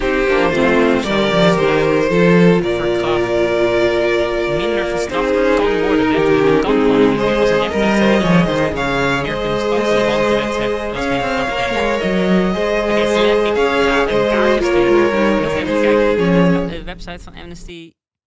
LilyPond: <<
  \new Staff \with { instrumentName = "violin" } { \time 4/4 \tempo 4 = 115 c''2 d''4 c''4~ | c''4 d''2.~ | d''4.~ d''16 c''4 ais'4~ ais'16~ | ais'8. gis'4 dis''2~ dis''16~ |
dis''8. f''4 dis''2~ dis''16~ | dis''4 f''2 dis''4~ | dis''2 f''4 dis''4 | cis''2 c''4 cis''4 | }
  \new Staff \with { instrumentName = "violin" } { \time 4/4 g'4 f'4 ais'2 | a'4 ais'2.~ | ais'4.~ ais'16 gis'4.~ gis'16 ais'16 g'16~ | g'8. dis'4 c''4 ais'8 c''8 cis''16~ |
cis''16 c''8 cis''4 c''2~ c''16~ | c''4 cis''2. | c''2 cis''4 c''4 | ais'2 gis'2 | }
  \new Staff \with { instrumentName = "viola" } { \time 4/4 dis'8 d'8 c'4 g'2 | f'1~ | f'4.~ f'16 dis'2~ dis'16~ | dis'16 cis'8 c'4 gis'4 ais'4 gis'16~ |
gis'1~ | gis'2 ais'2 | gis'2.~ gis'8 fis'8 | f'4 dis'2 cis'4 | }
  \new Staff \with { instrumentName = "cello" } { \time 4/4 c'8 ais8 a4 g8 f8 dis4 | f4 ais,2.~ | ais,8. ais4 c'8 cis'8 dis'4 dis16~ | dis8. gis2 g4 f16~ |
f16 dis8 cis4 gis2~ gis16~ | gis4 cis'8 c'8 ais8 gis8 fis4 | gis2 cis'4 gis4 | ais8 gis8 g8 dis8 gis4 f4 | }
>>